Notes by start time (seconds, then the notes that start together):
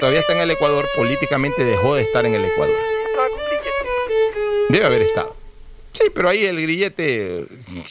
0.00 D5
0.46 C#5
1.45 B4
1.94 A4
3.37 D5
3.62 C#5
3.84 B4
4.08 A4
4.33 G#4
4.83 A4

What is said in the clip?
todavía está en el Ecuador, políticamente dejó de estar en el Ecuador. Y estaba con grillete. Debe haber estado. Sí, pero ahí el grillete,